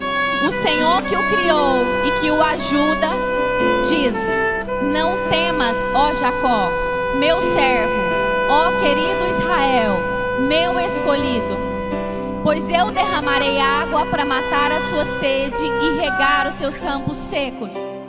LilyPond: \new Staff \with { instrumentName = "oboe" } { \time 4/4 \tempo 4 = 116 cis''4 b'4 cis''4 b'4~ | b'4 cis''4 b'2 | a'4 b'2.~ | b'1~ |
b'1~ | b'1~ | b'4 cis''8 b'8 ais'4 b'4~ | b'2 ais'4 fis'4 | }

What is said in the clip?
O Senhor que o criou e que o ajuda, diz: Não temas, ó Jacó, meu servo, ó querido Israel, meu escolhido. Pois eu derramarei água para matar a sua sede e regar os seus campos secos.